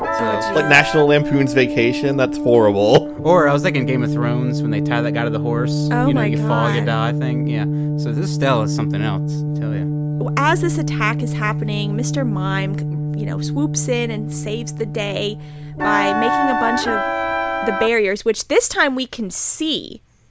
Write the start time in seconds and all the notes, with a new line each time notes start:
0.00 C#4 E4 A4 A5
0.54 G5
1.04 D4 F#5
3.18 D3
15.77 D4 F#4 A5
16.84 C#4 E4 G5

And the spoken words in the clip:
Oh, so, Oh, gee. like National Lampoon's Vacation. That's horrible. or I was thinking Game of Thrones when they tie that guy to the horse. Oh you know, my you fall, you God. die thing. Yeah. So this Stella is something else. I tell you. as this attack is happening, Mr. Mime, you know, swoops in and saves the day by making a bunch of the barriers, which this time we can see.